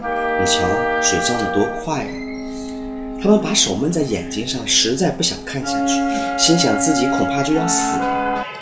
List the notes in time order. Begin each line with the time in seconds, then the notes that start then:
0.00 D#3 A#3 G4 D#5
1.86 G#3 C4 G#4
5.60 C#4 F5
7.52 A3 A4 F#5
7.96 G#3 B4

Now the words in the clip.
你瞧，水涨得多快啊！他们把手闷在眼睛上，实在不想看下去，心想自己恐怕就要死了。